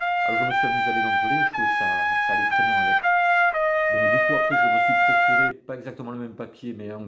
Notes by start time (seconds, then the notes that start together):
0.00 F5
0.49 G5
1.52 G#5
2.50 G5
3.02 F5
3.53 D#5
4.51 F5